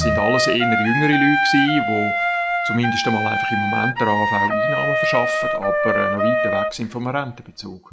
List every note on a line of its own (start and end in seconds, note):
0.00 0.56 D#5
0.59 0.84 F5
0.84 1.12 G#5
1.12 1.67 G5
1.67 2.79 F5
2.82 3.94 G5
3.95 4.49 A#5
4.49 5.61 D#5
5.62 6.17 D5
6.17 6.73 D#5